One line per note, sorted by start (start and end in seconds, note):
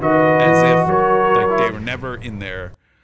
0.00 0.42 D#3
0.00 1.49 F#4
0.00 0.86 B4
0.00 0.87 D#5
0.42 0.84 E3
0.85 1.71 F#3
0.85 1.73 A#4
0.85 1.74 C#5
1.49 1.70 E4